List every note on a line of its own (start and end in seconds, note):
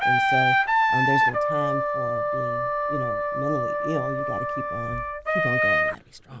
0.00 0.66 G5
0.67 1.33 A5
1.33 5.25 D5
5.25 5.91 D#5